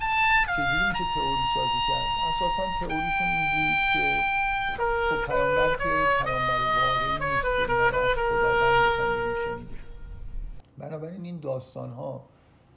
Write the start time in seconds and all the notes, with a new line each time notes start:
0.00 A5
0.47 F5
0.94 A#5
2.88 G5
4.78 A#4
5.29 B4
5.79 C#5
6.25 D#5
7.20 C#5
7.43 B4
7.67 A#4
7.92 B4
8.16 A#4